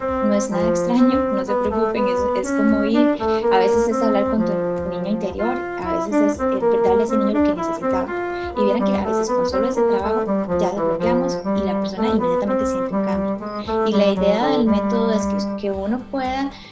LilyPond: \new Staff \with { instrumentName = "bassoon" } { \time 4/4 \tempo 4 = 123 c'4 f4 c'4 b8 a8 | b4 cis'4 d'8 a8 ais4 | c'4 f2 f'4 | e'8 d'8 c'8 ais4 c'8 d'8 e'8 |
c'8 f'4 b8 g8 a8 b8 c'8 | ais8 a8 g8 f8 e8 f4 g8~ | g8 a8 b8 c'4 g4 gis8 | a8 g8 fis8 d8 g2 | }